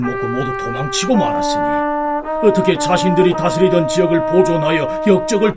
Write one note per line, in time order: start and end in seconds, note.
0.03 1.13 G4
1.13 2.23 D4
2.23 2.74 D#4
2.74 3.30 D4
3.32 5.54 D#4